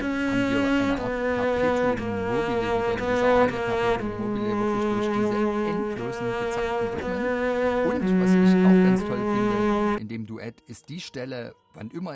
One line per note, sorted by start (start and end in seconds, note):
0.00 0.97 C#4
0.97 1.97 B3
1.98 2.98 A#3
2.98 3.48 B3
3.49 3.99 A#3
3.99 5.97 G#3
5.97 6.97 A#3
7.01 8.00 B3
8.00 8.99 F#3
8.99 9.98 G#3